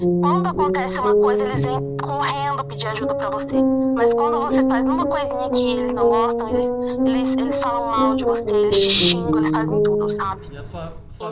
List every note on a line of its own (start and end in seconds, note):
0.00 0.50 F3
0.55 1.01 F#3
1.01 1.51 G#3
1.53 3.00 C#3
3.00 3.50 C#4
3.52 3.98 C4
3.98 4.47 A#3
4.49 4.99 C4
5.00 5.50 C#4
5.50 5.98 B3
5.98 6.47 A#3
6.50 6.97 B3
6.97 7.45 C4
7.45 7.95 C#4
7.97 8.21 C4
8.21 8.45 A#3
8.45 8.70 G#3
8.70 8.95 G3
9.00 9.24 F3
9.24 9.69 D#3
9.69 10.19 G#3